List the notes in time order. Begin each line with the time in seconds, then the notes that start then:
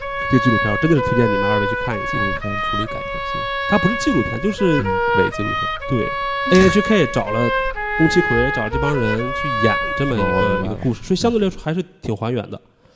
0.00 C#5
0.96 B4
1.91 C#5
2.41 D#5
2.86 C#5
4.57 B4
4.83 A#4
5.31 D#5
5.80 C#5
7.25 C5
7.74 G#4
8.71 A#4
8.93 B4
9.17 C#5
10.16 B4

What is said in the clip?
这个纪录片，我真的是推荐你们二位去看一下纪。录片处理感情戏，它不是纪录片，就是、嗯，伪纪录片，对 NHK 找了 宫崎葵找了这帮人去演这么哦一个、一个故事，所以相对来说还是挺还原的。